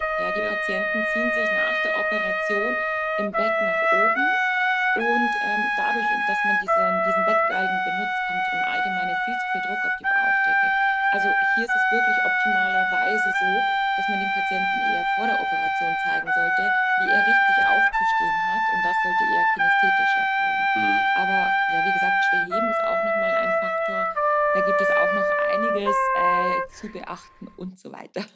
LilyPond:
\new Staff \with { instrumentName = "trumpet" } { \time 4/4 \tempo 4 = 72 dis''1 | e''4 fis''4 gis''2 | e''4 fis''2. | g''2 fis''2 |
g''2.~ g''8 fis''8~ | fis''8 g''4 a''2 g''8~ | g''2. e''4~ | e''4 d''2 c''4 | }